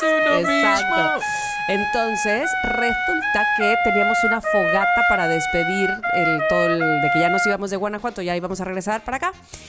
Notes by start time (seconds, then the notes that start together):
0.00 D#5
0.43 E5
0.78 F#5
1.20 G#5
2.41 F#5
3.21 G#5
3.60 F5
4.43 D#5
4.80 F5
5.18 F#5
6.02 F5
6.38 D#5
6.79 F5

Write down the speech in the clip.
somos uno mismo. Entonces, resulta que teníamos una fogata para despedir el todo el de que ya nos íbamos de Guanajuato, ya íbamos a regresar para acá.